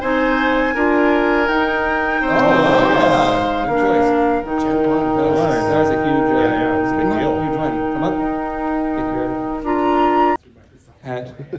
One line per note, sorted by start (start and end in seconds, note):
0.00 0.75 C4
0.00 0.75 D#4
0.00 0.74 C5
0.00 1.48 G#5
0.74 1.48 D4
0.74 1.47 F4
0.74 2.21 A#4
1.47 3.69 D#4
1.47 2.21 D#4
1.47 2.96 G5
2.21 2.95 C4
2.21 3.67 C5
2.97 3.67 G#3
2.97 4.42 F5
3.67 4.41 A#3
3.67 4.43 D4
3.67 10.34 A#4
4.42 8.15 D#3
4.42 9.62 D#4
4.42 9.61 G5
8.16 9.62 D#4
9.62 10.36 D4
9.62 10.36 F4
9.62 10.36 A#5